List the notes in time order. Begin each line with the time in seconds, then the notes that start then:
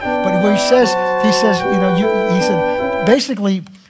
0.00 B3 D4 D5 G5
0.43 E4
0.79 F#3 F#4 C5 A5
1.59 G3 B4 G5
2.00 A3 E4
2.38 B3 D4
2.77 C#4 E4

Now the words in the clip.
but where he says, he says, you know, you, he said, basically,